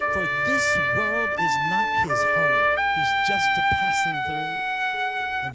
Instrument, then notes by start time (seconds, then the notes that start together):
trumpet
0.00 D5
1.37 A5
2.08 D5
2.76 G5
4.13 F#5